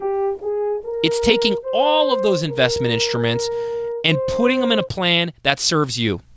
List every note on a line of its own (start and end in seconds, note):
0.00 0.39 G4
0.41 0.82 G#4
0.84 1.63 A#4
1.63 2.44 C5
2.47 4.07 A#4
4.07 4.88 C5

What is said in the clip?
It's taking all of those investment instruments and putting them in a plan that serves you.